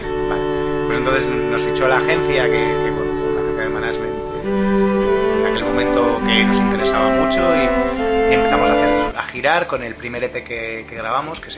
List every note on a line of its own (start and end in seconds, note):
0.00 4.42 D3
0.00 4.41 F#4
0.00 4.43 A4
0.00 6.77 D5
4.42 5.01 G3
4.42 5.58 G4
4.42 5.62 B4
5.04 5.60 A3
5.58 6.19 B3
5.58 6.17 D4
5.58 7.96 G4
6.18 6.77 G3
6.18 6.76 B3
6.77 7.36 C4
6.77 8.50 C4
6.77 7.94 E5
7.38 7.97 B3
7.94 9.11 A3
7.94 8.52 A4
7.94 9.11 F5
8.50 9.09 D4
8.50 9.11 B4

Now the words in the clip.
Vale. Pues entonces nos fichó la agencia, que, que, bueno, una agencia de management eh, en aquel momento que nos interesaba mucho y, y empezamos a hacer a girar con el primer EP que, que grabamos, que se